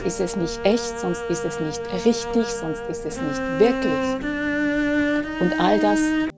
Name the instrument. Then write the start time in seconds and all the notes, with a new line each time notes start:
cello
0.00 A#3
3.15 C4
4.22 D4
5.23 D#4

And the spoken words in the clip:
ist es nicht echt, sonst ist es nicht richtig, sonst ist es nicht wirklich. Und all das